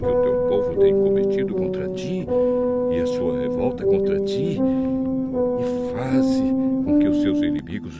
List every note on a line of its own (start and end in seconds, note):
0.01 0.75 B3
0.75 1.50 G3
1.50 2.26 F#3
2.27 3.79 B3
3.80 4.56 G3
4.56 5.32 C4
5.33 6.09 B3
6.10 6.86 C4
6.86 7.59 D4